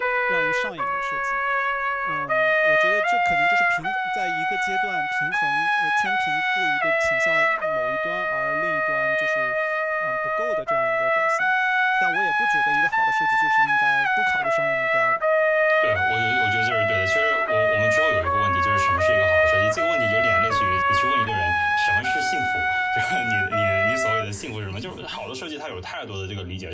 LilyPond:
\new Staff \with { instrumentName = "trumpet" } { \time 4/4 \tempo 4 = 79 b'4 cis''2 dis''4 | f''4 fis''2 gis''4 | fis''4 e''4 dis''2~ | dis''2 e''4 fis''4 |
gis''4 a''4 gis''8 fis''8 e''4 | dis''4 fis''4 e''4 dis''4 | cis''4 dis''4 e''4 cis''4 | gis''4 fis''2 e''4 | }